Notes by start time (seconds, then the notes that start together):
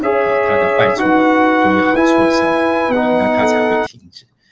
0.00 C#4 G#4 C#5 E5
0.96 D#4 F#4 B4 F#5
1.93 E4 G#5
2.88 B3 F#5
2.94 D#4
3.39 A4